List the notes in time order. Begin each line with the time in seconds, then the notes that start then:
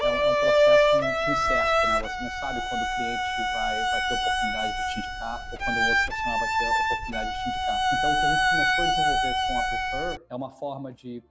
0.00 D5
1.01 E5
2.03 F#5
5.58 G5
6.10 A5
7.12 F#5